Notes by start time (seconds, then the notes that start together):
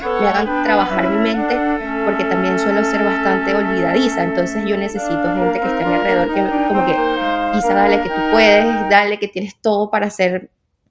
0.00 B3 A4 C#5 F#5
0.24 A3
0.44 B3 D4 B4 G5
0.69 F#5
0.89 C#4 E4 E5
1.12 A4
1.33 D4 F#5
1.78 A3 C#4 E5
4.92 D4 F5
5.35 A#3 A#4
5.60 C4 D#4
5.82 D4 F4
6.06 A#3 D4
6.27 D#4 G5
6.49 D4
6.72 C4 C5
6.95 A#3
7.16 G#3 F5
7.61 A#3 D4 A#4
8.07 D#4 G5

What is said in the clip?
me hagan trabajar mi mente porque también suelo ser bastante olvidadiza, entonces yo necesito gente que esté a mi alrededor que como que, Isa, dale que tú puedes, dale que tienes todo para hacer